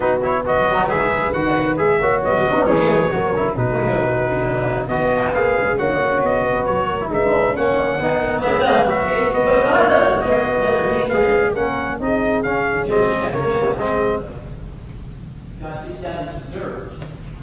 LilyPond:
<<
  \new Staff \with { instrumentName = "trumpet" } { \time 4/4 \tempo 4 = 135 b'8 cis''8 dis''4 e''4 fis''4 | e''4 dis''4 cis''2 | b'2. dis''4 | f''4 fis''4 dis''4 cis''4 |
e''4 fis''2 e''8 dis''8 | e''4 dis''4 cis''4 dis''4~ | dis''4 f''4 fis''4 dis''4 | f''4 dis''4 cis''4 dis''4 | }
  \new Staff \with { instrumentName = "horn" } { \time 4/4 fis'4 b'2.~ | b'8 cis''4 b'4. ais'4 | fis'2. b'4~ | b'4 cis''4. b'4 ais'8 |
b'4 cis''4 b'8 ais'8 gis'8 b'8~ | b'8 ais'8 b'4 cis''4 b'4~ | b'2 ais'4 gis'4~ | gis'2 ais'8 g'8 gis'4 | }
  \new Staff \with { instrumentName = "trombone" } { \time 4/4 dis'8 e'8 fis'4 gis'4 fis'4 | gis'8 fis'4. gis'4 fis'8 e'8 | dis'2. fis'4 | gis'4 fis'2~ fis'8. e'16 |
dis'4 cis'4 dis'4 e'8 gis'8 | fis'1~ | fis'4 gis'4 cis'4 dis'4 | cis'4 c'4 ais4 c'4 | }
  \new Staff \with { instrumentName = "tuba" } { \time 4/4 b2 gis4 dis4 | gis8 ais8 b4 e4 fis4 | b,2. b4 | ais8 gis8 ais4 b4 fis4 |
gis4 ais4 b4 cis'4 | fis4 b4 ais4 b4 | ais4 gis4 ais4 c'4 | cis'4 gis4 cis4 gis4 | }
>>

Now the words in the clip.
As if I could just simply say, those doors be open, they can fling open, you know, and, it happened. It would be really amazing, wouldn't? We would all be struck by that. But, um, it, but God does this, let there be, and there is. In Genesis chapter 2, what happens, though? God gets down and observes.